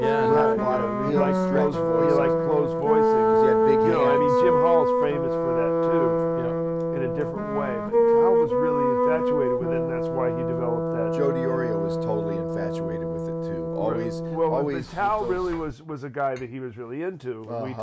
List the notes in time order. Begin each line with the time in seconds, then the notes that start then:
0.00 A3
0.56 G#3
1.13 F#3
1.71 E3
2.84 A3
3.94 B3
5.08 E3
7.34 G#3
7.90 A#3
8.46 B3
9.59 E3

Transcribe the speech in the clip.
Yeah. He right? had a lot you of know, he he had liked close. voices. He liked close voicing 'Cause he had big You know, I mean, so- Jim Hall's famous for that too. yeah. In a different way, but Tal was really infatuated with it, and that's why he developed that Joe Diorio was totally infatuated with it too. Always, well always. but Tal those- really was was a guy that he was really into we Uh-huh.